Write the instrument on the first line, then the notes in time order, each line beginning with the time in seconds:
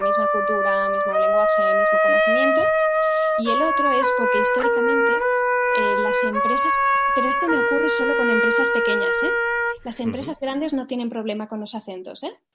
trumpet
0.00 D5
1.12 D#5
3.45 C#5
4.02 B4
4.62 A#4
5.20 B4
6.33 C#5
7.47 A#4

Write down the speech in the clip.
misma cultura, mismo lenguaje, mismo conocimiento. Y el otro es porque históricamente eh, las empresas, pero esto me ocurre solo con empresas pequeñas, ¿eh? Las empresas grandes no tienen problema con los acentos, ¿eh?